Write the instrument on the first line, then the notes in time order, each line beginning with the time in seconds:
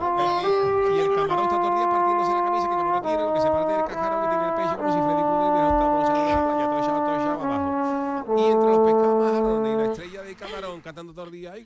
trombone
0.00 F4
0.43 G4
1.29 F4
3.03 D#4
3.90 E4
4.78 D4
7.39 C#4
8.25 A3